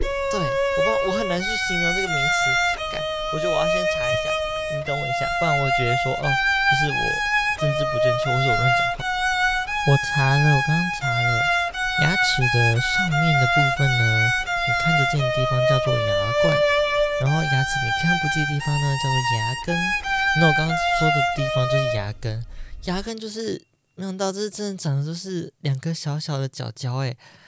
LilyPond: \new Staff \with { instrumentName = "violin" } { \time 4/4 \tempo 4 = 87 cis''2 fis''4 f''4 | dis''2. f''4~ | f''4 g''4 gis''4 dis''4 | f''4 fis''4 gis''2 |
f''4 fis''4 gis''8 fis''8 f''4 | fis''4 f''4 dis''4 d''4~ | d''4 g''2 ais''4~ | ais''8 gis''8 g''4 f''4 dis''4 | }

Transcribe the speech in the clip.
对，我不知道，我很难去形容这个名词。干，我觉得我要先查一下，你等我一下，不然我觉得说哦，这是我政治不正确，或是我乱讲话。我查了，我刚刚查了，牙齿的上面的部分呢，你看得见的地方叫做牙冠。然后牙齿你看不见的地方呢，叫做牙根。那我刚刚说的地方就是牙根，牙根就是没想到这是真的长的就是两个小小的角角，诶，